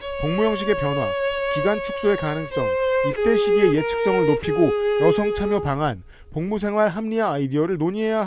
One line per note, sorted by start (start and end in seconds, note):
0.00 2.51 C#5
2.51 3.14 C5
3.16 3.76 G#4
3.76 4.39 A#4
4.42 5.69 G#4